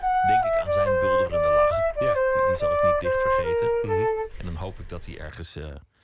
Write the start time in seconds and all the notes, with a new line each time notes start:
0.00 F#5
0.42 E5
0.66 D5
0.85 C5
1.31 D5
1.71 E5
1.95 D5
2.14 C5
2.59 D5
3.03 C5
3.43 A#4
3.87 A4